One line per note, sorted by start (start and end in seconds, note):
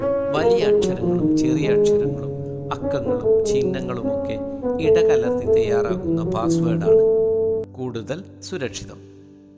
0.00 0.39 C#4
0.41 0.59 A#3
0.59 0.80 G#3
0.80 1.00 F#3
1.01 1.19 F3
1.19 1.59 D#3
1.62 2.02 G#3
2.02 2.81 C#3
2.81 3.01 C#4
3.06 3.23 B3
3.23 3.43 A3
3.43 3.62 G#3
3.62 4.02 F#3
4.02 4.62 C#4
4.62 4.82 B3
4.83 5.23 A3
5.23 5.43 B3
5.45 5.64 A3
5.64 5.84 G#3
5.87 6.04 F#3
6.04 6.24 E3
6.25 6.42 F#3
6.42 6.82 E3
6.84 7.64 A3